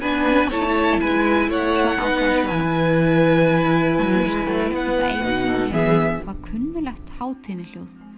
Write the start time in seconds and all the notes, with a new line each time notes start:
0.00 B3 D4 B4 G#5
0.50 A3 E4 C#5 A5
1.00 G#3 B4 G#5
1.48 A3 C#5 F#5
1.99 B3 D#4 B4
2.47 E3 E4 G#5
4.00 F#3
4.26 G#3
4.46 A3
4.71 B3 F#5
5.23 B2 D#4
5.46 A4
5.70 E3 B3 G#4 E5